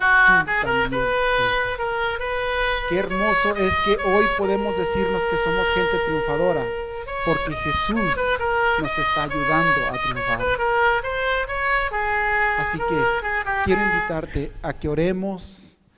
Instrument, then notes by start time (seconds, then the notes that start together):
oboe
0.00 F#4
0.47 G#4
0.65 A#4
0.91 B4
1.78 A#4
2.19 B4
3.09 C#5
3.54 D#5
3.97 C#5
4.42 A#4
7.06 C#5
7.50 D#5
7.95 C#5
8.16 B4
8.39 A#4
8.83 D#5
9.29 C#5
9.92 D#5
10.15 C#5
10.39 B4
10.58 A#4
11.03 C5
11.47 C#5
11.91 G#4
12.78 A#4
13.22 G#4
13.45 G4
13.69 G#4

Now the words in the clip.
tú también triunfas. Qué hermoso es que hoy podemos decirnos que somos gente triunfadora, porque Jesús nos está ayudando a triunfar. Así que quiero invitarte a que oremos,